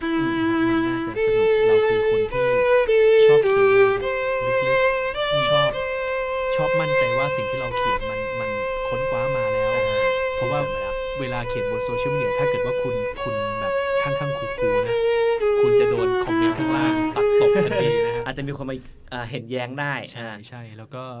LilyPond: \new Staff \with { instrumentName = "violin" } { \time 4/4 \tempo 4 = 105 e'2 a'2 | b'4 a'4 g'4 c''4~ | c''4 d''4 c''2~ | c''4. b'8 c''2~ |
c''1 | b'2. cis''4~ | cis''4. b'8 ais'4 gis'4 | fis'8 e'8 dis'4 gis'4 ais'4 | }